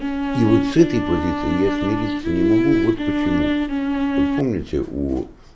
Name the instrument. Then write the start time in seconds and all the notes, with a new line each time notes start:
viola
0.00 C#4
0.76 D4
2.23 E4
2.98 D4
3.69 C#4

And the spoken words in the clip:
И вот с этой позиции я смириться не могу. Вот почему. Вот помните, у